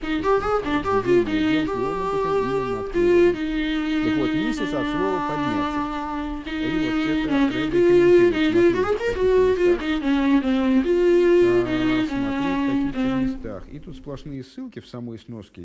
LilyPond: \new Staff \with { instrumentName = "viola" } { \time 4/4 \tempo 4 = 144 dis'8 g'8 gis'8 d'8 g'8 f'8 dis'4 | g'2. f'4 | dis'2. d'4~ | d'2.~ d'8 dis'8~ |
dis'4. cis'8 dis'8 f'4. | dis'8 f'8 fis'16 gis'16 ais'8 fis'4 f'8 dis'8 | cis'4 c'4 f'2 | dis'4 cis'2 c'4 | }